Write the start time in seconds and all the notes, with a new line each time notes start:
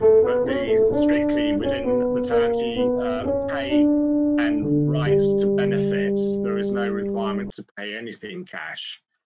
0.00 A3
0.23 B3
0.48 C#4
0.67 A3
0.91 D4
1.63 C#4
1.84 B3
2.29 A#3
2.76 B3
3.24 C#4
3.69 D4
4.62 D3
5.05 G3